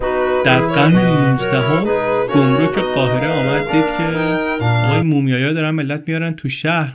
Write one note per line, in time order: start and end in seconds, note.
0.00 0.46 B3
0.00 0.46 D#4
0.00 0.45 F#4
0.00 0.68 B4
0.45 0.92 E3
0.45 0.92 E4
0.45 0.68 G#4
0.68 0.90 A#4
0.68 0.88 C#5
0.88 1.37 B2
0.88 1.60 F#4
0.88 1.36 B4
0.88 1.34 D#5
1.37 1.79 F#3
1.37 1.83 A#4
1.37 1.84 C#5
1.60 1.82 E4
1.79 2.25 G#3
1.79 2.27 D#4
1.79 2.27 G#4
1.79 2.28 B4
2.27 2.73 A#3
2.27 2.73 C#4
2.27 3.18 F#4
2.27 2.73 C#5
2.74 3.19 B3
2.74 3.66 D#4
2.74 3.19 D#5
3.19 3.42 A#3
3.19 3.65 B4
3.19 4.10 F5
3.43 3.65 G#3
3.65 4.12 A#3
3.65 4.13 D4
3.65 4.79 A#4
4.12 4.58 D#4
4.12 4.59 D#4
4.12 4.60 G5
4.59 5.03 A#2
4.59 5.03 D4
4.59 5.03 F5
4.83 5.03 G#4